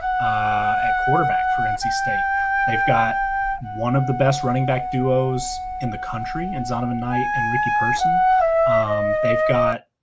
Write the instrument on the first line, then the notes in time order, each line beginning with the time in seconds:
flute
0.00 F#5
1.80 G5
3.57 F#5
7.09 G#5
7.98 F#5
8.40 E5
8.86 D#5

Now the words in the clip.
uh, at quarterback for NC State. They've got one of the best running back duos in the country in Zonovan Knight and Ricky Person. Um, they've got